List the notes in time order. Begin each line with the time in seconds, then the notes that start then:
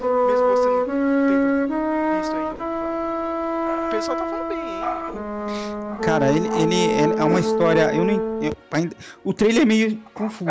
0.00 B3
0.86 C#4
1.68 D#4
2.58 E4
5.13 G#3
5.97 A3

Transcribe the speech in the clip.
mesmo você não tendo visto ainda, Flávio. O pessoal tá falando bem, hein? Cara, ele, ele, ele é uma história. Eu nem. eu ainda, o trailer é meio confuso.